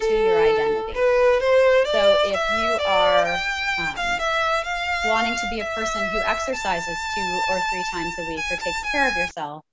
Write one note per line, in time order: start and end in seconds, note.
0.00 0.92 A4
0.95 1.40 B4
1.40 1.85 C5
1.85 2.31 D5
2.33 2.79 E5
2.79 3.24 D5
3.24 3.94 G5
3.96 4.19 F5
4.19 4.63 E5
4.63 5.56 F5
5.59 6.52 E5
6.52 8.36 A5
8.36 8.59 G#5
8.60 8.83 A5
8.83 9.30 G#5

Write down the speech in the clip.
to your identity. So if you are um, wanting to be a person who exercises two or three times a week or takes care of yourself,